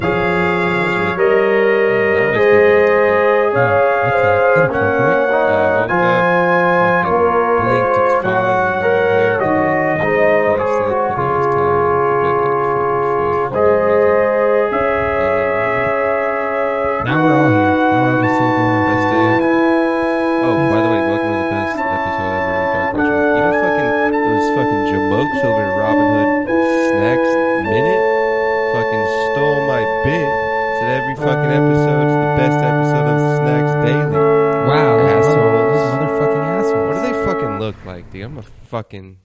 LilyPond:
<<
  \new Staff \with { instrumentName = "trumpet" } { \time 4/4 \tempo 4 = 51 f''4 dis''2 f''4 | fis''4 gis''4 cis''4 fis''4 | dis''4 cis''2~ cis''8 dis''8~ | dis''8 e''2 fis''4 a''8~ |
a''8 gis''2 a''4 fis''8 | gis''8 a''2 gis''4 a''8~ | a''2~ a''8 fis''4.~ | fis''4 e''2. | }
  \new Staff \with { instrumentName = "horn" } { \time 4/4 cis''2 c''4 cis''8 c''8 | cis''4 c''4 ais'8 c''8 cis''4~ | cis''8 c''4 gis'2 c''8~ | c''8 cis''2 b'4.~ |
b'2~ b'8 cis''4 a'8~ | a'4. cis''4 b'4 cis''8~ | cis''2~ cis''8 a'4.~ | a'1 | }
  \new Staff \with { instrumentName = "trombone" } { \time 4/4 gis'4 ais'4 gis'2 | cis'8 dis'8 f'2 fis'8 ais'8 | fis'8 dis'8 gis'16 fis'16 f'2 gis'8~ | gis'2~ gis'8 fis'4.~ |
fis'8 e'2. d'8~ | d'8 e'2.~ e'8~ | e'2~ e'8 d'4.~ | d'4 cis'2. | }
  \new Staff \with { instrumentName = "tuba" } { \time 4/4 f4 g4 gis4 cis'4 | ais4 f4 ais8 gis8 fis4 | dis8 gis4 cis2 gis8~ | gis8 cis'2 dis'4.~ |
dis'16 e'2~ e'16 cis'4 d'8~ | d'4. cis'8 d'8 e'4 a8~ | a2~ a8 d4.~ | d4 a2. | }
>>